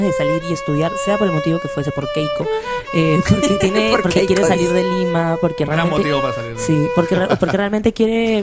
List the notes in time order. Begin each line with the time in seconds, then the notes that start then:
0.00 C5
0.41 C#5
2.01 D5
2.43 A4
2.63 B4
2.86 C#5
3.25 D5
3.68 C#5
4.08 B4
5.71 C#5
6.54 B4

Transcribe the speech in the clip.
de salir y estudiar, sea por el motivo que fuese, por Keiko, eh, porque tiene, Por porque Keiko, quiere salir de Lima, porque Gran realmente... motivo para salir de- Sí, porque, re- porque realmente quiere